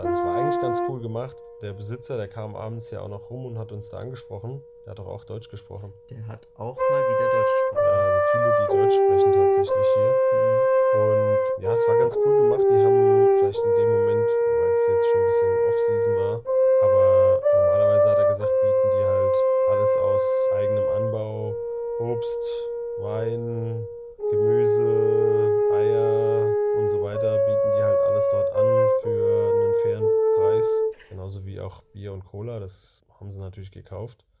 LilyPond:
\new Staff \with { instrumentName = "horn" } { \time 4/4 \tempo 4 = 62 f'4 ais'2.~ | ais'2. c''4 | d''4 g'4 c''2 | ais'8 gis'8 g'4 ais'2~ |
ais'4 c''4 d''4 c''4~ | c''2 ais'2~ | ais'4 gis'2. | cis''4. c''8 ais'4 a'4 | }